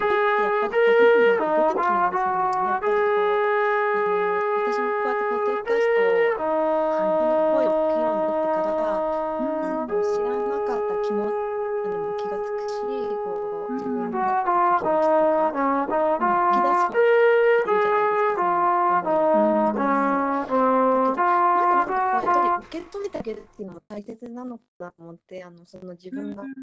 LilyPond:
\new Staff \with { instrumentName = "trombone" } { \time 4/4 \tempo 4 = 85 gis'4 ais'4 dis'8 f'8 fis'4 | gis'1 | ais'4 dis'2.~ | dis'2 gis'2~ |
gis'1 | fis'8 f'8 dis'4 cis'8 dis'8 f'4 | ais'4 gis'4 f'4 dis'4 | cis'4 c'4 f'4 fis'8 f'8 | }